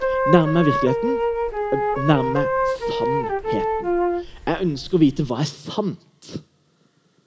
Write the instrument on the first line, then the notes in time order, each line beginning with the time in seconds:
flute
0.00 C5
0.44 C#5
0.86 A#4
1.52 G#4
1.95 C#5
2.13 A#4
2.34 C5
2.80 A#4
3.23 G4 A4
3.43 A4
3.82 F4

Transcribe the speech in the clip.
nærme virkeligheten, eh, nærme sannheten. Jeg ønsker å vite hva er sant.